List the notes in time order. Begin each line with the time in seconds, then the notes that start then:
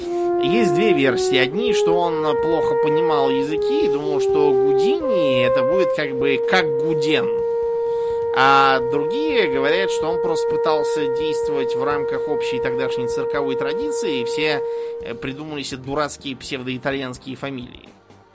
0.00 F4
1.00 F#4
1.51 G#4
2.01 A#4
3.49 G#4
4.01 G4
5.00 C5
6.00 A#4